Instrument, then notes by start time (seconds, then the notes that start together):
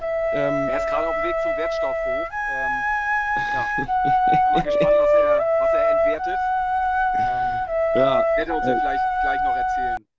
flute
0.00 E5
2.30 G#5
3.86 F#5
4.65 D5
5.38 E5
6.16 F#5
7.67 E5
8.47 F#5